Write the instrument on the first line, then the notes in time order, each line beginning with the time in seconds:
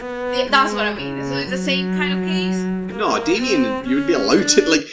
cello
0.00 B3
0.48 G#3
0.98 C#3
1.46 F#3
2.91 A#3
3.39 C4
3.84 C#4
4.34 D4